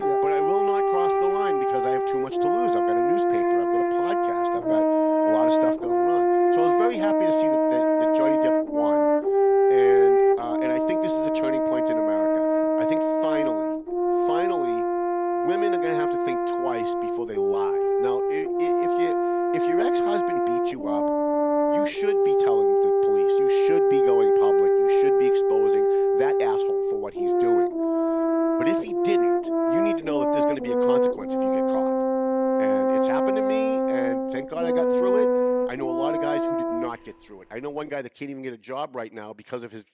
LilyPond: \new Staff \with { instrumentName = "horn" } { \time 4/4 \tempo 4 = 52 g'2 f'2 | dis'4 f'4 dis'4. d'8 | g'4 dis'2. | f'2. g'4 |
f'2 d'4 g'4~ | g'2.~ g'8 f'8 | e'4 f'8 e'8 d'8 b8 c'4~ | c'2 b4 e'4 | }